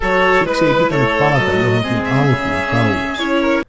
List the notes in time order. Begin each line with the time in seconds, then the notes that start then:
0.00 F#3 F#4 A4 C#5
0.44 G#3 E4 B4
0.89 A3 A4 C#5
1.34 F#3 F#4 D#5
1.81 G#3 C4 G#4
2.04 E5
2.29 C#3 C#4
3.17 C#4 E4 C#5
3.41 A#4